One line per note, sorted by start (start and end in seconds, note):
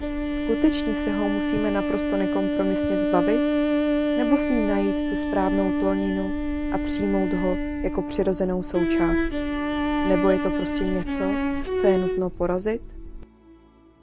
0.00 8.74 D4
8.74 9.30 E4
9.30 11.05 D4
11.05 11.63 C#4
11.65 12.23 F#4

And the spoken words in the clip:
Skutečně se ho musíme naprosto nekompromisně zbavit? Nebo s ním najít tu správnou tóninu a přijmout ho jako přirozenou součást? Nebo je to prostě něco, co je nutno porazit?